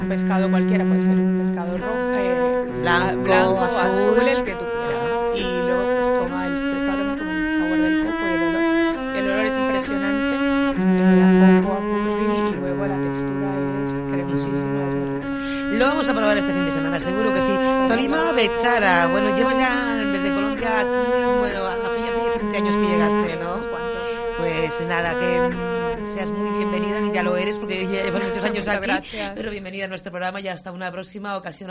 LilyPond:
\new Staff \with { instrumentName = "cello" } { \time 4/4 \tempo 4 = 67 fis2 b4 b,4 | b4 ais4 b4 cis'4 | dis'4 e'4 c'4 cis'4 | fis4 gis4 cis2~ |
cis4 cis'2 c'4 | ais4 c'4 cis'4 b4 | ais4 gis4 ais2 | b8 ais8 gis2 ais4 | }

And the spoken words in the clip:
Un pescado cualquiera, puede ser pescado rojo, eh, Blanco, azul. azul, el que tú quieras. Ajá. Y luego pues toma el pescado también como el sabor del coco y el olor. Y el olor es impresionante. Eh, a coco, a curry y luego la textura es cremosísima, es muy rica. Lo vamos a probar este fin de semana, seguro que sí. Zolima Bechara, bueno, llevas ya desde Colombia aquí, bueno, hace ya 17 años que llegaste, Sí, ¿no? unos cuantos. Pues nada, que mm, seas muy bienvenida, y ya lo eres porque ya llevas muchos años aquí, gracias. pero bienvenida a nuestro programa y hasta una próxima ocasión.